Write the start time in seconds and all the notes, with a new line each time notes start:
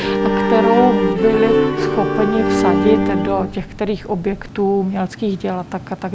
0.00 G3 D4 G4 A#4
1.15 D3 C4 F#4 A4
1.75 A#3 G4
2.32 G2 D4